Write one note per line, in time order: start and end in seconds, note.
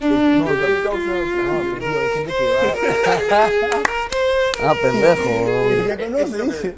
0.00 0.45 D4
0.45 0.90 G4
0.92 1.80 F4
1.80 2.25 A#4
2.28 2.74 C5
2.74 3.17 A#4
3.17 3.86 G#4
3.86 4.09 A#4
4.10 4.54 C5
4.54 5.44 A#4
5.45 5.90 G#4